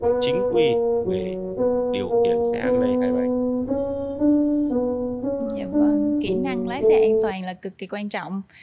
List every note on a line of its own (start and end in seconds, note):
0.02 0.53 B3
0.53 1.04 A#3
1.04 1.57 F#3
1.57 2.09 B3
2.09 2.62 A#3
2.62 3.66 B3
3.67 4.19 C#4
4.19 4.70 D4
4.70 5.22 B3
5.22 5.72 C#4
5.72 6.24 D4
6.26 6.78 F#3
6.80 7.31 A3